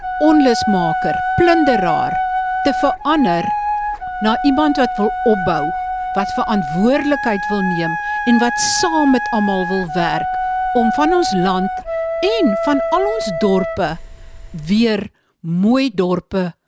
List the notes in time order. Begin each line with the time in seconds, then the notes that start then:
0.00 F#5
2.99 G#5
3.98 F#5
6.90 G#5
9.85 F#5
11.84 E5